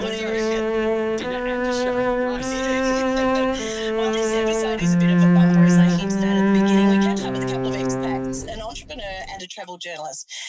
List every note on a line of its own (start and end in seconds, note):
0.00 1.20 A3
1.22 2.40 B3
2.40 3.58 C4
3.58 4.78 A3
4.79 5.98 F3
5.98 7.18 G3
7.19 8.39 C3